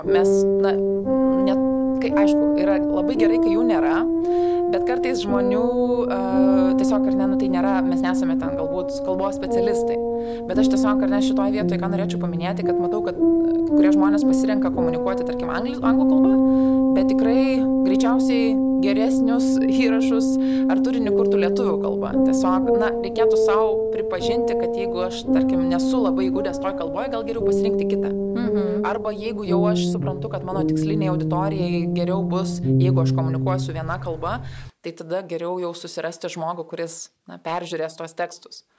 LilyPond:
\new Staff \with { instrumentName = "tuba" } { \time 4/4 \tempo 4 = 57 g4 c'4 d'4 e'4 | f'4 b4 c'2 | cis'4 ais4 c'4 f4 | f'8 e'8 d'8 c'8 b4 c'4~ |
c'1 | g4 c'8 ais8 a4 ais4 | c'4 cis'4 g4 gis4 | f8 cis8 dis4 f4 c4 | }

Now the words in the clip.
Mes, na, net, kai, aišku, yra labai gerai, kai jų nėra, bet kartais žmonių uh, tiesiog, ar ne, nu, tai nėra, mes nesame ten galbūt kalbos specialistai. Bet aš tiesiog, ar ne šitoje vietoje, ką norėčiau paminėti, kad matau, kad kai kurie žmonės pasirenka komunikuoti, tarkim, anglų, anglų kalbą, bet tikrai greičiausiai geresnius įrašus ar turinį kurtų lietuvių kalba. Tiesiog, na, reikėtų savo pripažinti, kad jeigu aš, tarkim, nesu labai įgūdęs toj kalboje, gal geriau pasirinkti kitą. Mhm. Arba jeigu jau aš suprantu, kad mano tiksliniai auditorijai geriau bus, jeigu aš komunikuosiu viena kalba, tai tada geriau jau susirasti žmogų, kuris na, peržiūrės tos tekstus.